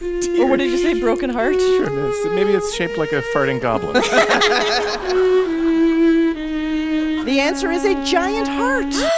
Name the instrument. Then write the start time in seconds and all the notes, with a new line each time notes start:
viola
0.01 F4
1.40 F#4
1.83 G#4
2.71 A#4
3.64 G#4
5.02 F#4
5.45 E4
6.35 D#4
7.26 C#4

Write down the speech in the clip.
Or what did you say? Broken heart? Sure, it's- maybe it's shaped like a farting goblin. The answer is a giant heart.